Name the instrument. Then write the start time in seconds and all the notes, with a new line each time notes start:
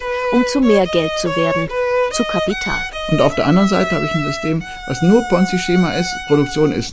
violin
0.00 B4
0.62 C#5
0.85 D#5
1.25 C#5
1.69 B4
2.10 D#5
2.49 F#5
2.92 D#5
3.31 E5
4.60 F#5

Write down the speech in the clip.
um zu mehr Geld zu werden, zu Kapital. Und auf der anderen Seite habe ich ein System, was nur Ponzi-Schema ist, Produktion ist